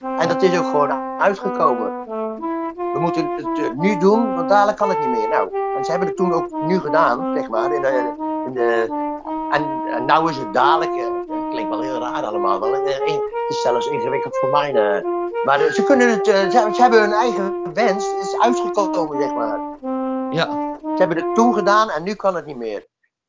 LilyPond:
\new Staff \with { instrumentName = "saxophone" } { \time 4/4 \tempo 4 = 88 c'2 b4 a8 e'8 | f'4 e'8 d'8 c'4 a'4 | g'4 f'8 dis'8 d'8 c'8 f'8 d'8 | dis'8 f'8 d'8 dis'2 f'8~ |
f'8 dis'4. f'8 g'8 gis'8 ais'8~ | ais'4 c''8 gis'8 f'8 ais'16 gis'16 g'4 | f'2 g'4 f'8 dis'8 | d'4 c'4 d'8 dis'8 f'4 | }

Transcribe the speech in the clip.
En dat is ook gewoon uitgekomen. We moeten het eh, nu doen, want dadelijk kan het niet meer. Nou, en ze hebben het toen ook nu gedaan, zeg maar. In de, in de, en, en nou is het dadelijk, eh, het klinkt wel heel raar allemaal, wel, eh, het is zelfs ingewikkeld voor mij. eh. maar eh, ze, kunnen het, eh, ze, ze hebben hun eigen wens, het is uitgekomen, zeg maar. Ja, Ze hebben het toen gedaan en nu kan het niet meer.